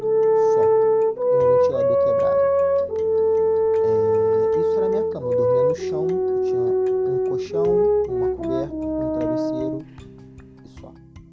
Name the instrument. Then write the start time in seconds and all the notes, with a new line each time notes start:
horn
0.00 A4
1.16 B4
1.72 C#5
2.88 A4
5.20 B4
5.78 F#4
7.49 G#4
8.07 F#4
8.38 E4
8.68 D#4